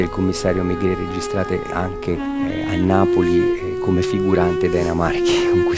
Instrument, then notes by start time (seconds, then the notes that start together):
viola
0.00 G#4
2.15 C#4
2.49 D#4
2.88 F4
3.58 F#4
5.05 F4